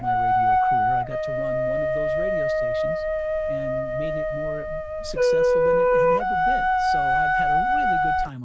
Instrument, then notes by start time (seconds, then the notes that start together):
flute
0.00 F#5
1.02 D#5
5.16 B4
6.19 F#5